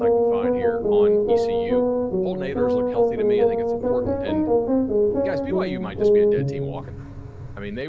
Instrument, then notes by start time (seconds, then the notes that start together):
tuba
0.00 A#3
0.42 B3
0.61 A#3
0.83 G#3
1.27 A#3
1.68 B3
2.11 F#3
2.55 B3
2.95 A#3
3.16 G#3
3.38 A#3
3.82 B3
4.05 C#4
4.27 D#4
4.47 A#3
4.67 C4
4.88 G#3
5.14 C#4
5.49 F#3
5.98 G#3
6.36 C#3